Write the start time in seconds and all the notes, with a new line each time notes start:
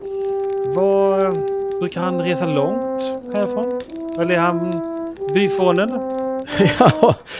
0.00 G4
1.93 C4
3.21 B3
3.88 E4
5.17 G4
5.81 C4
6.46 D4
6.77 D#4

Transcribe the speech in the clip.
Vad... Brukar han resa långt härifrån? Eller är han byfånen? ja,